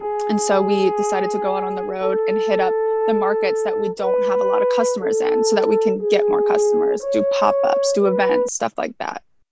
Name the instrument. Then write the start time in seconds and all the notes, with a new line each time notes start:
horn
0.00 G#4
2.00 A4
3.98 B4
5.00 A4
5.99 G#4
7.00 C#5
8.01 B4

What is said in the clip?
And so we decided to go out on the road and hit up the markets that we don't have a lot of customers in so that we can get more customers do pop-ups do events stuff like that.